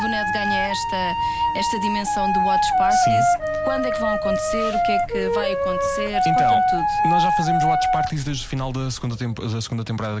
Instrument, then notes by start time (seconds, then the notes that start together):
flute
0.00 G#5
0.67 A#5
2.04 G#5
2.71 F#5
3.03 F5
3.38 D#5
4.72 F5
5.09 A#4
5.41 C#5
6.10 F#5
6.77 G#5
7.43 F#5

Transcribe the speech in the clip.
do Ned ganha esta, esta dimensão de Watch Parties. Quando é que vão acontecer? O que é que vai acontecer? Então, tudo. nós já fazemos watch parties desde o final da segunda, tempo- da segunda temporada da